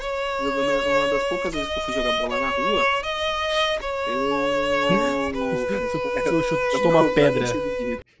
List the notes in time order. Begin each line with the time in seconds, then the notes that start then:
0.00 C#5
1.53 D#5
2.29 C#5
3.02 D#5
3.80 C#5
5.33 B4